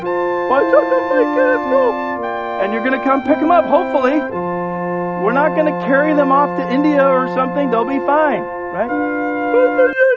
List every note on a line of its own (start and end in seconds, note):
0.00 3.21 F4
0.00 0.55 F4
0.00 1.10 C5
0.00 2.19 A5
0.58 1.09 E4
1.09 1.63 D4
1.09 3.24 D5
1.63 2.15 C4
2.15 3.23 A#3
2.22 4.31 G5
3.22 4.30 C4
3.22 4.29 E4
3.22 8.85 C5
4.31 7.77 F3
4.31 9.93 F4
4.31 8.86 A5
7.77 8.84 F4
8.85 9.93 D4
8.85 9.93 B4
8.85 9.93 F5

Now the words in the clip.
Well, I dropped off my kid at school. And you're going to come pick him up, hopefully. We're not going to carry them off to India or something. They'll be fine, right? Oh, but